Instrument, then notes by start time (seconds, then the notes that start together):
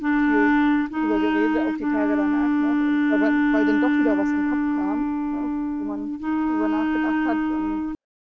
clarinet
0.00 D4
0.89 D#4
1.78 D4
6.19 D#4